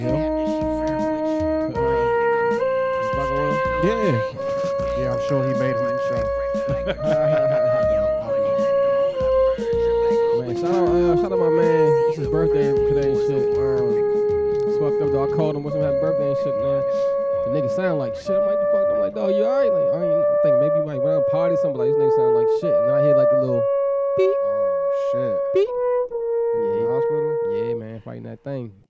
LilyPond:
\new Staff \with { instrumentName = "horn" } { \time 4/4 \tempo 4 = 69 dis'2 ais'4 c''4~ | c''4 cis''2. | dis''4. cis''4 c''8 ais'4 | f'4 ais'4 gis'2~ |
gis'2 cis''2~ | cis''4 d''4 cis''4 d''4 | cis''4 a'4 d''4 cis''4~ | cis''4. b'8 ais'2 | }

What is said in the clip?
yo. Uh? Yeah, Yeah, I'm sure he made him himself. Man, shout out, uh, shout out my man. It's his birthday today and shit. Um, it's fucked up though. I called him, wish him happy birthday and shit, man. The nigga sound like shit. I'm like, the fuck. I'm like, dog, you alright? Like, I ain't. I'm thinking maybe you might when I'm party something like this nigga sound like shit, and then I hear like the little beep Oh shit. beep. He was Yeah. in the hospital. Yeah, man, fighting that thing.